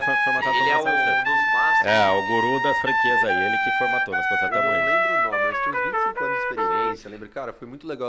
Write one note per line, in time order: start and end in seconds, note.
0.00 0.41 G#5
0.41 0.81 A#5
0.84 1.24 G5
1.24 1.86 A5
1.86 2.85 A#5
2.85 3.26 A5
3.27 4.09 G5
4.11 4.50 F#5
4.50 5.31 E5
5.31 5.51 D5
5.51 5.72 C#5
5.73 5.92 B4
5.92 6.13 A4
6.15 6.56 B4
6.56 6.97 A4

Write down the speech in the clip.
foi formatado Ele é um, um dos masters. É, o guru das franquias aí, ele que formatou, nós contratamos ele. Eu não ele. lembro o nome, mas tinha uns 25 anos de experiência, lembro, cara, foi muito legal